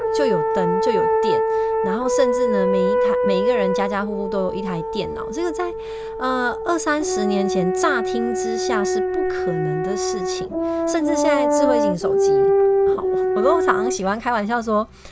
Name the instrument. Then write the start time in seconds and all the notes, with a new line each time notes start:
horn
0.00 A4
2.00 B4
3.99 A4
6.99 F#4
10.51 E4
10.98 D4
12.00 G4
12.99 F#4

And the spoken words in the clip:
就有灯，就有电，然后甚至呢，每一台每一个人家家户户都有一台电脑，这个在呃二三十年前乍听之下是不可能的事情。甚至现在智慧型手机，好，我都常常喜欢开玩笑说，